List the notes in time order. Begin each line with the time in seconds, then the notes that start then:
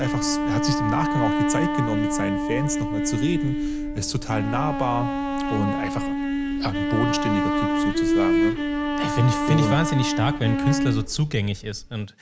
0.00 D4
4.27 C#4
6.73 D4
7.93 E4
8.55 D4
10.42 C#4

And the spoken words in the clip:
einfach, er hat sich im Nachgang auch die Zeit genommen, mit seinen Fans nochmal zu reden. Er ist total nahbar und einfach ja, ein bodenständiger Typ sozusagen. Ne? Finde ich, find ich wahnsinnig stark, wenn ein Künstler so zugänglich ist und